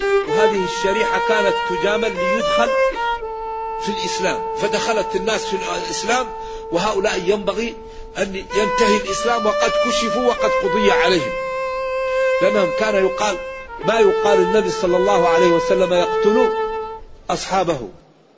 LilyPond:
\new Staff \with { instrumentName = "violin" } { \time 4/4 \tempo 4 = 113 g'8 a'8 ais'2. | c''8 d''8 c''8 ais'8 a'2~ | a'1~ | a'1 |
b'4 d''2~ d''8 c''8 | b'4 c''2.~ | c''4.~ c''16 ais'16 a'2 | b'2 a'2 | }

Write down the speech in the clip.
وهذه الشريحة كانت تجامل ليدخل في الإسلام. فدخلت الناس في الإسلام وهؤلاء ينبغي أن ينتهي الإسلام وقد كشفوا وقد قضي عليهم. لأنهم كان يقال ما يقال النبي صلى الله عليه وسلم يقتل أصحابه.